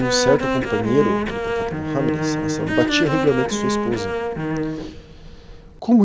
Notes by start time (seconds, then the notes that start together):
0.00 B3
0.40 C4
0.64 A#3
0.84 G#3
1.29 A#3
1.71 D#3
2.67 D#4
2.88 D4
3.06 C4
3.27 A#3
3.49 G#3
3.95 A#3
4.36 D#3